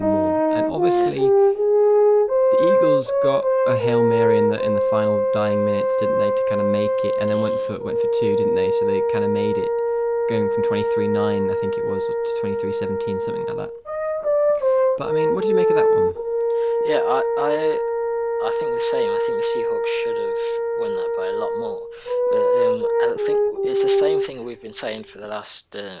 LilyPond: \new Staff \with { instrumentName = "horn" } { \time 4/4 \tempo 4 = 79 dis'4 f'8 g'8 gis'4 c''4 | cis''8 c''8 ais'4 c''2~ | c''2~ c''16 ais'4.~ ais'16~ | ais'1~ |
ais'2~ ais'16 dis''8 d''8 c''8 ais'16~ | ais'16 a'4 ais'2~ ais'8.~ | ais'1~ | ais'4 b'4 ais'8 gis'8 g'4 | }